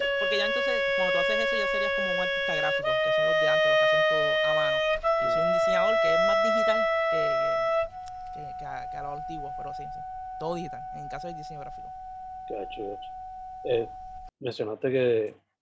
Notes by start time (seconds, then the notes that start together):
0.00 C#5
2.83 D#5
5.02 E5
7.86 F#5